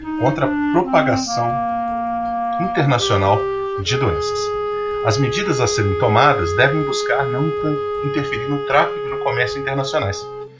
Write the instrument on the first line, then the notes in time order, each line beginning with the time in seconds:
clarinet
0.00 D#4
0.38 D4
0.83 C4
1.25 A#3
2.98 G4
3.85 G#4